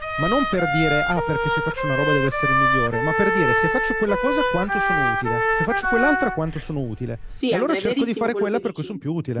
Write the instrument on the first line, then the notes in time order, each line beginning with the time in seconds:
oboe
0.00 D#5
0.56 F5
1.15 A#4
1.76 C5
2.31 D5
2.91 A4
4.08 B4
4.67 G4
5.24 A4
5.69 G4
5.81 F#4